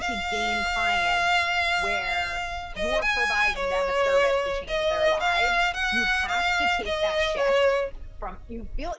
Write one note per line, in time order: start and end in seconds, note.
0.00 2.73 F5
2.76 3.01 D#5
3.01 3.55 G#5
3.55 4.64 C#5
4.67 5.20 D#5
5.20 5.73 F5
5.73 6.28 F#5
6.28 6.82 F5
6.85 7.36 D#5
7.36 7.91 C#5